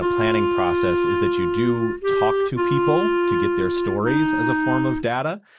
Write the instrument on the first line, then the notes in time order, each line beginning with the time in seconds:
clarinet
0.00 F4
2.01 G4
2.54 F4
4.01 D#4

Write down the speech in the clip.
a planning process is that you do talk to people to get their stories as a form of data